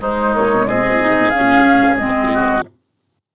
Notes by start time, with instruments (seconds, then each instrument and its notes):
0.00 bassoon G#3, clarinet G#3, oboe D#4, flute C5
0.33 bassoon A#3, flute C#5
0.67 bassoon C4, oboe G#4, flute D#5
0.99 clarinet D#4
1.30 clarinet C#4, bassoon C#4, flute F5
1.96 bassoon G#3, clarinet C4, flute D#5
2.33 oboe F#4